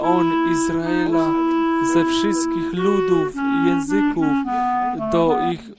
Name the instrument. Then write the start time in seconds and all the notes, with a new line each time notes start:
clarinet
0.00 E4
0.81 D#4
1.09 E4
2.74 F#4
3.33 C#4
3.86 D4
4.18 C#4
4.43 B3
4.97 A3
5.25 B3